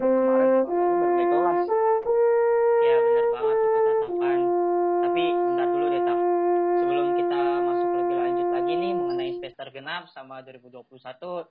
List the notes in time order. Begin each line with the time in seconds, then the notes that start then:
0.00 C4
0.67 F4
1.68 A4
2.05 A#4
3.39 A4
4.08 F4